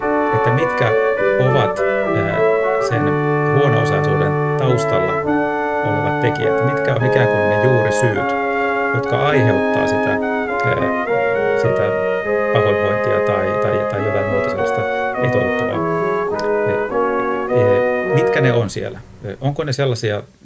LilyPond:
<<
  \new Staff \with { instrumentName = "trumpet" } { \time 4/4 \tempo 4 = 103 d''2. e''4~ | e''4 d''2. | e''4 fis''2. | gis''2 f''4. fis''8 |
gis''4. fis''8 f''8 dis''8 f''8 fis''8 | dis''1 | e''4 fis''4 dis''4 cis''4 | b'4 cis''4 dis''2 | }
  \new Staff \with { instrumentName = "horn" } { \time 4/4 a'4 b'8 cis''8 d''2 | cis''4 a'2.~ | a'2. cis''4 | c''2 gis'2~ |
gis'2. cis''4~ | cis''4 c''2. | cis''2 b'8 ais'8 gis'4~ | gis'4 fis'2. | }
  \new Staff \with { instrumentName = "trombone" } { \time 4/4 fis'2 b'8 a'8 b'8 g'8 | e'8 fis'16 g'16 fis'2. | e'4 d'2 cis'4 | dis'2 cis'2 |
dis'2 f'4 ais'4~ | ais'4 gis'2.~ | gis'4 fis'2 e'4 | dis'4 cis'4 b4 ais4 | }
  \new Staff \with { instrumentName = "tuba" } { \time 4/4 d'8 cis'8 b8 a8 g8 fis8 g8 e8 | a4 d2. | cis'4 d'4 d4 a4 | gis2 cis'2 |
c'2 cis'8 c'8 ais8 gis8 | fis4 gis2. | cis'8 b8 ais4 b4 e8 fis8 | gis4 ais4 b4 fis4 | }
>>